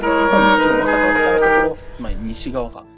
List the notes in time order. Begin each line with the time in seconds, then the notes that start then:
0.00 G#3 E4 A#4 C#5
0.29 G3 D#4
0.58 G#3 B4
0.86 G#4
1.13 D#3 A#4
1.40 G4